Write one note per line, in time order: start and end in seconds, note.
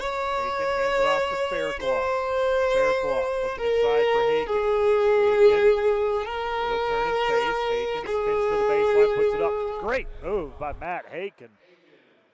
0.00 1.79 C#5
1.80 3.57 C5
3.57 4.46 A#4
4.46 6.25 G#4
6.25 8.04 A#4
8.06 9.85 G#4